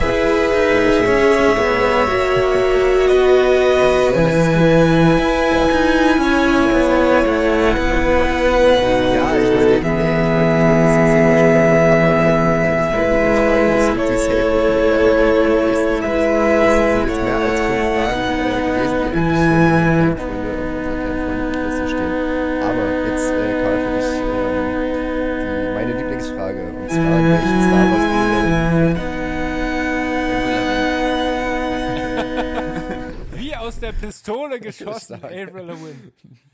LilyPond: <<
  \new Staff \with { instrumentName = "violin" } { \time 4/4 \tempo 4 = 58 e''2. dis''4 | gis''2. fis''4~ | fis''4. e''2~ e''8~ | e''4. cis''2 e''8~ |
e''8 fis''2 gis''4 fis''8~ | fis''1~ | fis''2 gis''2 | fis''1 | }
  \new Staff \with { instrumentName = "violin" } { \time 4/4 b'4 cis''2 b'4~ | b'2 cis''4. b'8~ | b'4 a'8 gis'2~ gis'8~ | gis'8 b'4 a'2 b'8~ |
b'8 cis''4 b'2~ b'8~ | b'1~ | b'1~ | b'1 | }
  \new Staff \with { instrumentName = "viola" } { \time 4/4 gis'2 fis'2 | e'1~ | e'8 dis'4 b2~ b8~ | b8 e'2.~ e'8~ |
e'4. dis'4 e'4 dis'8~ | dis'1~ | dis'2 e'2 | dis'1 | }
  \new Staff \with { instrumentName = "cello" } { \time 4/4 e'8 dis'8 cis'8 b8 ais4 b4 | e4 e'8 dis'8 cis'8 b8 a8 b8~ | b8 b,4 e2~ e8~ | e8 gis4 a2 gis8~ |
gis8 a4 b4 e4 b8~ | b1~ | b2 e8 fis8 gis8 e8 | b1 | }
>>